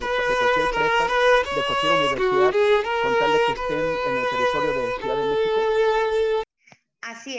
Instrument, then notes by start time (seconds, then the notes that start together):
violin
0.01 B4
0.72 A#4
1.07 B4
1.44 C#5
2.17 F#4
2.52 G#4
2.83 A#4
3.56 B4
5.01 A4